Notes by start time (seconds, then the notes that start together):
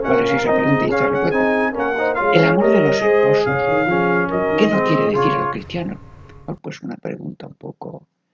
0.00 A#3 C#4 A#4 F#5
0.27 F5
0.46 C4 D#4 D#5
0.68 G#4
0.88 C#4 F5
1.13 F#5
1.30 C4 D#4 G#5
1.70 A#3 C#4 A#4
1.78 F#5
1.98 D#4 C5
2.14 G#3 F4 C#5 F5
2.38 C#4
2.59 G3 A#4 D#5
3.01 G#3 G#4 C5
3.45 C#3 C#5 F5
3.67 D#3
3.85 F3 C#4 G#4
4.28 F#3 A#4 D#5
4.50 D#3
4.70 G#3 C4 G#4
5.13 C#3 F4 C#5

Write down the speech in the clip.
¿Cuál es esa pregunta y esa respuesta? El amor de los esposos. ¿Qué nos quiere decir a los cristianos? Oh, pues una pregunta un poco